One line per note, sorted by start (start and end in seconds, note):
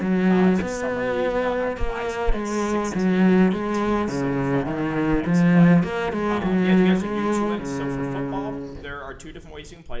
0.00 0.58 F#3
0.61 1.77 B3
1.77 2.33 A#3
2.33 2.91 G#3
2.94 3.52 F#3
3.52 4.08 G#3
4.08 4.65 C#3
4.65 5.23 D#3
5.26 5.83 F3
5.83 6.12 A#3
6.12 6.41 G#3
6.43 7.00 F#3
7.00 7.58 G#3
7.58 8.75 C#3